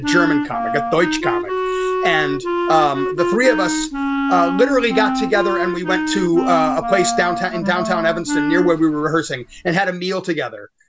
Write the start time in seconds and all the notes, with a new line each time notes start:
0.00 D4
0.49 A#3
0.98 D#4
1.20 F4
1.45 F#4
2.41 F4
2.91 F#4
3.14 F4
3.39 D#4
3.90 C#4
4.86 C4
5.32 F4
5.81 D#4
6.31 C4
6.79 A#3
7.50 A3
7.60 G3
7.73 A3
8.25 D4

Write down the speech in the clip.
German comic, a Deutsch comic. And um, the three of us. Uh, literally got together and we went to a place downtown in downtown Evanston near where we were rehearsing and had a meal together.